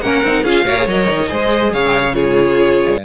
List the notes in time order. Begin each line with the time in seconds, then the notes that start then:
0.00 A#3 C#4 A#4 F#5
0.22 C4 D#4
0.43 C#4 F4 G#4 F5
0.65 A#3 F#4 C#5
0.77 G#4
0.87 F#3 A#4 D#5
1.09 D#3
1.28 G#3 G#4 C5
1.72 C#3 C#5 F5
2.13 F4 G#4 C#5